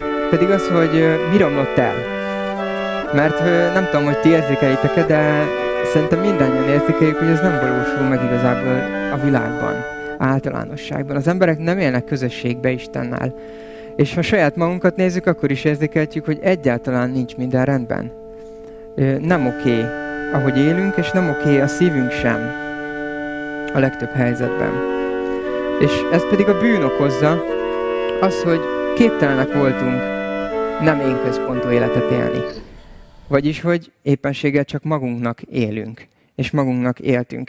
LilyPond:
<<
  \new Staff \with { instrumentName = "clarinet" } { \time 4/4 \tempo 4 = 59 d''2~ d''8 e''8 fis''4 | e''4 d''4 e''4 fis''4 | e''8 fis''16 g''16 fis''4 e''2~ | e''1~ |
e''2. fis''4~ | fis''1~ | fis''4 d''2 cis''4 | d''4 e''2 d''4 | }
  \new Staff \with { instrumentName = "clarinet" } { \time 4/4 a'4 b'4. cis''8 d''4 | cis''4 b'4 a'2 | b'4 a'2.~ | a'1~ |
a'1~ | a'1 | fis'2 g'4 fis'4~ | fis'4 b'4 a'8 g'8 fis'4 | }
  \new Staff \with { instrumentName = "cello" } { \time 4/4 fis'2 g'4 a'4~ | a'8 g'8 fis'4 e'4 d'8 cis'8 | d'2 cis'2~ | cis'1~ |
cis'2. d'4~ | d'1 | cis'4 d'4 e'2 | d'2 cis'4 a4 | }
  \new Staff \with { instrumentName = "bassoon" } { \time 4/4 d'8 cis'8 b8 a8 g4 d4 | a4 b4 cis'4 d'4 | g4 d4 a2~ | a1~ |
a2. d4~ | d1 | ais4 b2 ais4 | b8 a8 g4 a4 d4 | }
>>